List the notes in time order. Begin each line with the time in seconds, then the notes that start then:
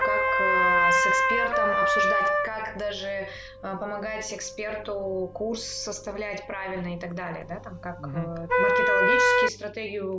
0.00 C5
1.51 D5
2.49 C5
8.49 B4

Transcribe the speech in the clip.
как э, с экспертом обсуждать, как даже э, помогать эксперту курс составлять правильно и так далее, да, там как mm-hmm. маркетологические стратегию